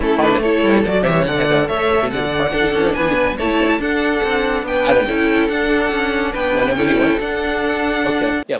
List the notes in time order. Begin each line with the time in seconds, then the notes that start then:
0.00 A3 C#4 E4 A4
0.20 D4 B4
0.41 E4 A4 C#5
0.63 G3
0.86 F#3 F#4 D5
1.03 E3 G4 C#5 E5
1.25 D3 A4 D5 F#5
1.68 A3 C#5 E5
2.10 D3 D5 F#5
2.51 D4 A4
2.72 C#4
2.93 B3 B4 G#5
3.37 A3 E4 C#5 A5
3.79 D4 A4 F#5
4.23 C4
4.62 B3 B4 G5
5.07 C#4 E4 A4
5.48 D4 F#5
5.91 C#4
6.32 B3 B4 G5
6.75 C#4 E4 A4
7.19 D4 F#5